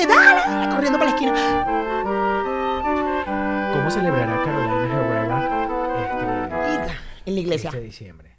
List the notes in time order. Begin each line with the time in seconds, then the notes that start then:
0.00 D4 F#4 D5 A5
0.22 C5
0.41 G3 D4 A#4 G5
0.81 C4 D#4 C5 A5
1.20 A#3 D4 D5 G5
1.63 A3 E4 C5
1.83 F#4 A5
2.02 G3 G4 A#4 A#5
2.43 C4 D#5 A5
2.82 D4 F#4 D5
3.05 C5
3.25 G3 D4 B4 G5
3.66 G4
3.82 F4
4.04 C4 E4 C5
4.26 B3 D5
4.45 A3 C5 A5
4.68 B3 B4
4.88 C4 A4 E5
5.27 B3 B4 G5
5.49 A3 C5
5.66 B3 A4 F#5
5.87 C5
6.07 B2 D#4 B4
6.26 A4
6.47 E3 B3 G#4 E5